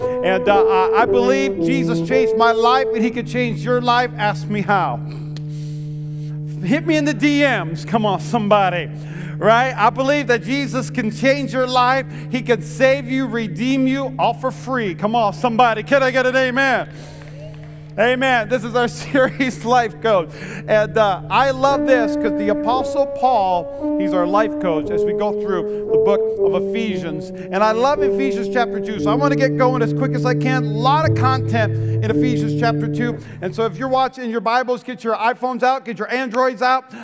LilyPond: \new Staff \with { instrumentName = "tuba" } { \time 4/4 \tempo 4 = 58 b8 a8 g8 e8 a4 d4~ | d1~ | d1~ | d1~ |
d1~ | d4 d'4 cis'4 d'4 | gis4 a8 g8 fis4 g4 | d2 a,4 d4 | }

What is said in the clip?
And uh, I believe Jesus changed my life and he could change your life. Ask me how. Hit me in the DMs. Come on, somebody. Right? I believe that Jesus can change your life. He can save you, redeem you, all for free. Come on, somebody. Can I get an amen? Amen. This is our series, Life Coach. And uh, I love this because the Apostle Paul He's our life coach as we go through the book of Ephesians. And I love Ephesians chapter 2, so I want to get going as quick as I can. A lot of content in Ephesians chapter 2. And so if you're watching your Bibles, get your iPhones out, get your Androids out,